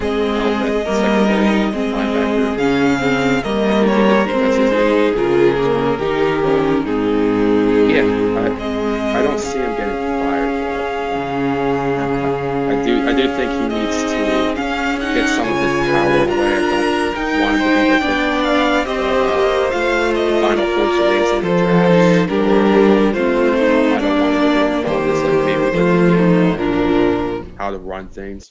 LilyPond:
<<
  \new Staff \with { instrumentName = "violin" } { \time 4/4 \tempo 4 = 70 dis''2. f''4 | dis''8 cis''8 c''4 ais'2 | gis'2 dis''4 f''4~ | f''1 |
dis''4 f''8 fis''8 gis''4 ais''4 | g''4. f''8 dis''4 f''8 dis''8 | d''4 c''4 ais'4 c''4 | d''4 c''2 ais'4 | }
  \new Staff \with { instrumentName = "violin" } { \time 4/4 gis'4 ais'4 gis'2 | ais'4. gis'4. g'4 | dis'2 gis'2~ | gis'1~ |
gis'2 cis''8 b'8 ais'4~ | ais'8 c''8 d''4 c''2 | ais'4 a'4 g'4 f'8 dis'8 | d'4 g'4 f'8 dis'8 d'4 | }
  \new Staff \with { instrumentName = "viola" } { \time 4/4 c'4 ais8 dis'8 c'4 cis'8 c'8 | ais4 c'8 dis'8 f'8 ais8 dis'8 cis'8 | c'2. cis'4~ | cis'1 |
dis'4 cis'8 dis'8 f'2 | dis'4 d'4 g'4 f'4~ | f'4. dis'8 d'4 c'4 | ais2 a4 f4 | }
  \new Staff \with { instrumentName = "cello" } { \time 4/4 gis4 g4 gis4 cis4 | g4 gis4 cis4 dis4 | gis,2 gis4 cis'4~ | cis'4 cis2 cis'4 |
c'4 cis'4 cis4 d'4 | dis'4 b4 c'8 ais8 a4 | ais4 f4 g4 a4 | ais4 dis4 f4 ais,4 | }
>>